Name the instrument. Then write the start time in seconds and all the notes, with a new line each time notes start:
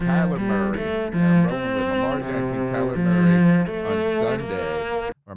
cello
0.00 F3
0.37 G3
0.75 A3
1.13 F3
1.49 C4
2.20 C3
2.95 F3
3.66 A3
4.39 A#3